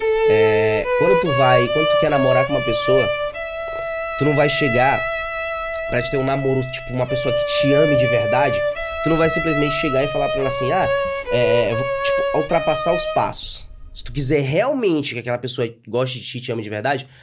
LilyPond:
\new Staff \with { instrumentName = "violin" } { \time 4/4 \tempo 4 = 144 a'2 b'4 cis''4 | d''4 cis''4 d''2 | e''1~ | e''1~ |
e''4 d''2.~ | d''4 e''2. | dis''4 cis''2 b'4 | cis''2 dis''2 | }